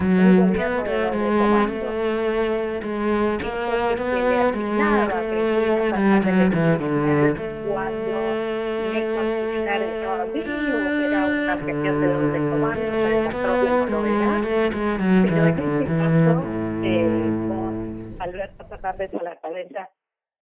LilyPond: \new Staff \with { instrumentName = "cello" } { \time 4/4 \tempo 4 = 106 fis4 b8 a8 gis4 a4~ | a4 gis4 ais4 b4 | gis4 a4. g8 fis8 e8 | d4 a2.~ |
a2~ a8 d'4.~ | d'8 d2 a4 b8~ | b8 gis4 a8 gis8 fis8 e8 d8 | e4 a,2. | }